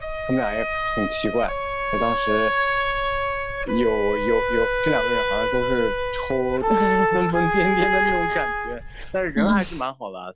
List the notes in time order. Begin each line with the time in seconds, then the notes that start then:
0.00 D#5
1.47 C#5
3.67 B4
6.61 A4
7.33 G#4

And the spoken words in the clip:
他们俩也很奇怪，当时。有有有，这两个人好像都是抽疯疯癫癫的那种感觉，但是人还是蛮好的。